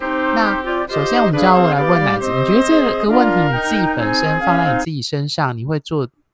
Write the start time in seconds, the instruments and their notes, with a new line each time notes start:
0.00 bassoon C4, clarinet D#4, oboe G4, flute C5
0.63 clarinet F4, flute D5
0.88 bassoon F4, clarinet G4, oboe C5, flute D#5
1.10 bassoon D#4
1.31 bassoon D4, clarinet G#4, oboe B4, flute F5
1.53 bassoon C4, oboe C5
1.76 bassoon B3, clarinet G4, oboe D5
1.98 bassoon G3
2.19 bassoon C4, oboe C5, flute D#5
2.66 clarinet G#4
3.06 bassoon D4, clarinet F4, oboe A#4, flute F5
3.51 clarinet D#4, bassoon D#4, flute G5
3.96 bassoon C4, oboe G#4, flute G#5
4.40 clarinet C#4, bassoon C#4, flute F5
4.62 bassoon C4, clarinet D#4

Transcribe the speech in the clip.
那首先，我们就要来问奶子，你觉得这个问题你自己本身放在你自己身上，你会做